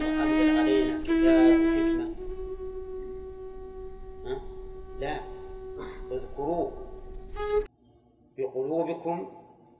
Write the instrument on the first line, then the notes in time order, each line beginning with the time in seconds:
viola
0.00 D#4
1.07 E4
2.11 F#4
7.36 G#4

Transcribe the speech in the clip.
أنزل علينا كتاب وحكمة. ها؟ لا. اذكروه بقلوبكم